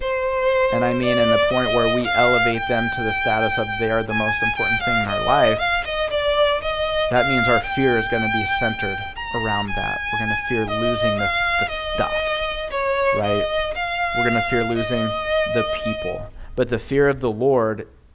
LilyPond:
\new Staff \with { instrumentName = "violin" } { \time 4/4 \tempo 4 = 118 c''2 d''4 dis''4 | f''4 g''2. | gis''4 g''8 f''8 dis''4 f''8 dis''8 | d''4 dis''4 f''4 g''4~ |
g''2 ais''4 gis''4~ | gis''4 dis''4 f''4 dis''4~ | dis''4 cis''4 dis''4 f''4~ | f''4 dis''2. | }